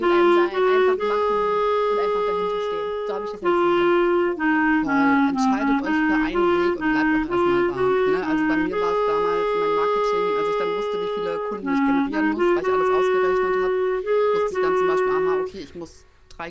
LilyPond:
\new Staff \with { instrumentName = "clarinet" } { \time 4/4 \tempo 4 = 124 f'4 fis'4 gis'2~ | gis'2. f'4~ | f'4 dis'4 cis'4 c'8 cis'8 | dis'4 f'4 dis'4 f'4 |
fis'4 dis'4 gis'2~ | gis'1 | cis'4 dis'8 f'8 fis'2~ | fis'4 gis'4 fis'2 | }